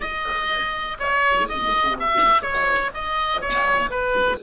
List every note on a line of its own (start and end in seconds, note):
0.00 0.97 D#5
0.99 1.47 C#5
1.48 1.97 D#5
1.99 2.42 E5
2.42 2.90 C#5
2.94 3.41 D#5
3.41 3.90 C#5
3.90 4.37 B4